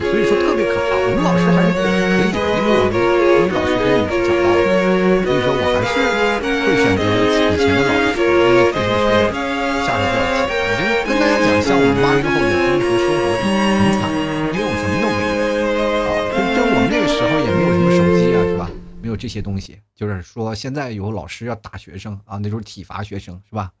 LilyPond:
<<
  \new Staff \with { instrumentName = "violin" } { \time 4/4 \tempo 4 = 103 cis''2. fis''4 | dis''4 cis''4 dis''4 cis''4~ | cis''4 dis''4 f''4 fis''4 | dis''4 f''4 cis''4 dis''4 |
f''2 g''4 gis''4 | f''8 fis''8 gis''4 ais''2~ | ais''4 gis''2 dis''4 | f''4 d''4 c''2 | }
  \new Staff \with { instrumentName = "violin" } { \time 4/4 gis'4 ais'4 cis''2 | b'4 ais'8 gis'8 fis'8 gis'8 ais'4~ | ais'4 b'2 ais'4 | gis'2 ais'4 c''4 |
cis''2. c''4 | gis'4 cis''2.~ | cis''4 c''2.~ | c''4 ais'2 a'4 | }
  \new Staff \with { instrumentName = "viola" } { \time 4/4 f'4. fis'8 gis'4 ais'4 | gis'8 fis'8 f'4 dis'4 f'4 | fis'2 gis'4 cis'4 | dis'4 cis'8 dis'8 f'4 gis'4~ |
gis'2 ais'4 dis'4 | cis'8 dis'8 f'2 dis'4~ | dis'1 | c'4 d'8 dis'8 f'2 | }
  \new Staff \with { instrumentName = "cello" } { \time 4/4 cis'8 c'8 ais4 f4 fis4 | gis4 ais4 b4 ais4 | fis4 b4 ais8 gis8 ais4 | c'4 cis'4 ais4 gis4 |
cis'4 c'4 ais4 gis4 | cis4 cis'8 c'8 ais4 g4 | dis4 gis2. | a4 ais4 f2 | }
>>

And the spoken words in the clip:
所以说特别可怕。我们老师还是可可以的，因为我们的英语老师给我们是讲道理的，所以说我还是会选择以前的老师，因为确实是下手比较轻啊。就是跟大家讲，像我们八零后的中学生活是很惨的，因为我什么都没有啊。就是这我们那个时候也没有什么手机啊，是吧？没有这些东西，就是说现在有老师要打学生啊，那时候体罚学生是吧？